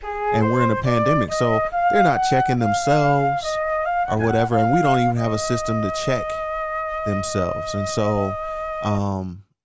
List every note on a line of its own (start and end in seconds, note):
0.02 0.41 G#4
0.41 0.84 C5
0.84 1.27 D5
1.28 1.70 D#5
1.71 2.13 F5
2.13 2.55 F#5
2.59 3.43 F5
3.43 3.85 D#5
3.85 4.05 F5
4.05 4.16 F#5
4.18 4.27 G#5
4.27 4.48 F#5
4.50 5.14 F5
5.15 9.00 D#5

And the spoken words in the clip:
And we're in a pandemic. So they're not checking themselves or whatever. And we don't even have a system to check themselves. And so, um,